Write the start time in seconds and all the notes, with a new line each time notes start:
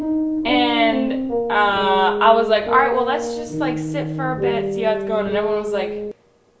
0.00 D#4
0.47 D4
0.91 C4
1.29 A#3
1.75 G#3
2.65 A#3
3.49 D#3
4.38 G3
5.26 G#3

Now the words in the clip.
and uh, i was like all right well let's just like sit for a bit see how it's going and everyone was like